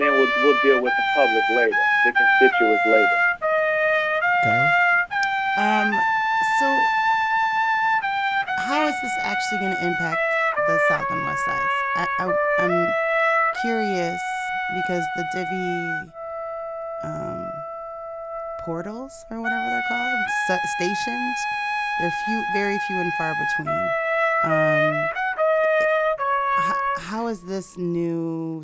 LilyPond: \new Staff \with { instrumentName = "trumpet" } { \time 4/4 \tempo 4 = 71 d''4 g''4 gis''8 g''8 f''4 | dis''4 f''4 g''4 a''4~ | a''4. g''8 fis''2 | e''8 d''8 cis''4. d''8 e''4 |
fis''2. e''4~ | e''2. fis''4 | gis''1 | e''4 dis''8 e''16 fis''16 dis''4 cis''4 | }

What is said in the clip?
then we'll we'll deal with the public later, the constituents later. Kyle. Um. So, how is this actually going to impact the south and west sides. I, I am curious because the Divvy um, portals or whatever they're called stations, they're few, very few and far between. Um, how, how is this new